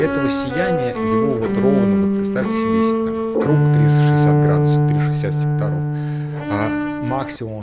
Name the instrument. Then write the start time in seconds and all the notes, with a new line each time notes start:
double bass
0.00 C#4
0.49 B3
0.94 A3
1.44 G3
2.44 A3
3.43 D3
6.38 D4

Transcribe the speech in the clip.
этого сияния, его вот ровно, вот представьте себе там круг 360 градусов, 360 секторов, а максимум,